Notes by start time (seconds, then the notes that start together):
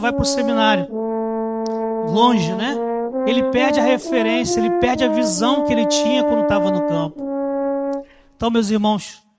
0.00 C#4
0.88 A3
2.66 A#3
3.11 C4
3.55 D4
4.04 E4
4.45 F4
4.91 D#4
5.34 D4
7.15 C#4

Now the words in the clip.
vai para o seminário, longe, né? Ele perde a referência, ele perde a visão que ele tinha quando estava no campo. Então, meus irmãos,